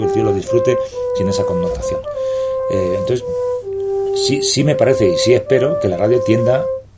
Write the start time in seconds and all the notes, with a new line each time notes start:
0.00 G4
0.45 C5
0.92 B4
1.79 C5
2.04 D5
2.14 C5
3.18 B4
3.62 G4
4.56 C5
5.45 D5
5.90 C5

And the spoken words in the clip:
que el tío lo disfrute sin esa connotación. Eh, entonces, sí, sí me parece y sí espero que la radio tienda